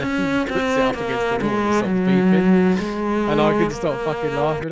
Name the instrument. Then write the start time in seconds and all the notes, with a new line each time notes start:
cello
0.00 C#4
0.49 C4
0.94 A#3
1.41 G#3
1.84 F#3
2.79 G#3
3.70 A#3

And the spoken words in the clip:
then puts it up against the wall and it stops beeping. And I couldn't stop fucking laughing.